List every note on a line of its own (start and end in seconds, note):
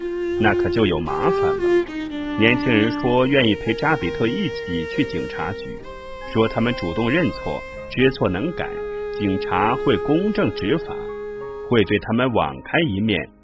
0.00 1.05 F4
1.06 1.58 G4
1.58 1.84 F4
1.88 2.10 D#4
2.10 3.16 D4
3.17 5.83 A#4
5.83 7.95 C5
7.99 11.97 G#4